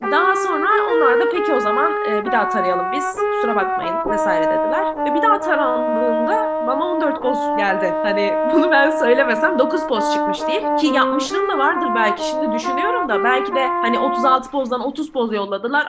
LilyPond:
\new Staff \with { instrumentName = "trombone" } { \time 4/4 \tempo 4 = 133 g'4. gis'8 ais'4 gis'4~ | gis'4 fis'2 gis'4 | fis'8 e'8 dis'2 d'4 | dis'1 |
d'4 dis'2.~ | dis'2 d'4 dis'8 d'8 | c'4 g'4 f'4 dis'4 | f'4 g'4 f'2 | }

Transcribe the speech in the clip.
Daha sonra onlar da peki o zaman e, bir daha tarayalım biz. Kusura bakmayın vesaire dediler. Ve bir daha tarandığında bana 14 poz geldi. Hani bunu ben söylemesem 9 poz çıkmış değil. Ki yapmışlığım da vardır belki. Şimdi düşünüyorum da belki de hani 36 pozdan 30 poz yolladılar.